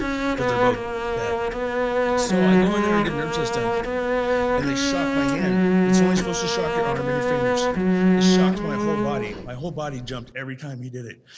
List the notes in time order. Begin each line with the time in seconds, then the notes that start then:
0.00 C#4
0.38 B3
0.74 A#3
1.52 B3
2.29 F#3
2.66 G#3
3.07 A#3
3.84 B3
4.63 C#4
5.39 F#3
6.20 A#3
6.96 B3
7.75 F#3
8.54 G#3